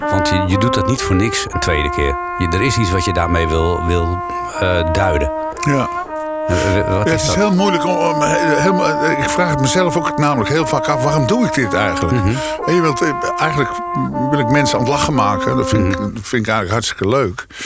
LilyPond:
\new Staff \with { instrumentName = "trombone" } { \time 4/4 \tempo 4 = 119 d'4 c'4 g'4 f'4~ | f'1~ | f'4 dis'2 f'4 | dis'2. d'4~ |
d'1~ | d'4 dis'2 cis'4~ | cis'8 dis'8 f'2. | d'2 c'2 | }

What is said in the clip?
Want je, je doet dat niet voor niks een tweede keer. Je, er is iets wat je daarmee wil, wil duiden. Ja. Eh, eh, Wat Ja, is het is dat? heel moeilijk om. om- helemaal, ik vraag het mezelf ook namelijk heel vaak af: waarom doe ik dit eigenlijk? Mhm. En je wilt, eh, eigenlijk wil ik mensen aan het lachen maken. Dat vind, ik, dat vind ik eigenlijk hartstikke leuk.